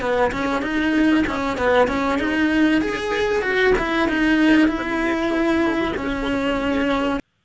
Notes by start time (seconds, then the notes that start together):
0.00 B3
0.32 C#4
0.62 D#4
1.26 C#4
1.57 B3
1.87 C#4
2.18 D#4
2.81 G#4
3.42 F#4
3.78 E4
4.08 D#4
4.67 E4
5.96 C#4